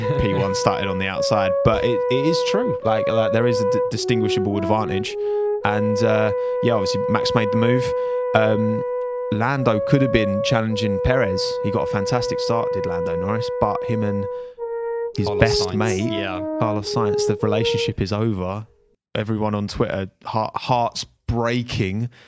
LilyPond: \new Staff \with { instrumentName = "horn" } { \time 4/4 \tempo 4 = 107 b'2 cis''4 b'4~ | b'4 cis''4 b'4 fis'4 | e'8 fis'8 gis'4 b'2~ | b'1~ |
b'4 cis''2 b'4~ | b'1~ | b'2 ais'4 gis'4 | fis'8 e'8 dis'4 gis'4 ais'4 | }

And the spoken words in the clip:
P1 started on the outside, but it, it is true. Like, like there is a d- distinguishable advantage, and uh, yeah, obviously Max made the move. Um, Lando could have been challenging Perez. He got a fantastic start, did Lando Norris, but him and his Carlos best Sainz, mate Yeah. Carlos Sainz, the relationship is over. Everyone on Twitter, heart, hearts breaking.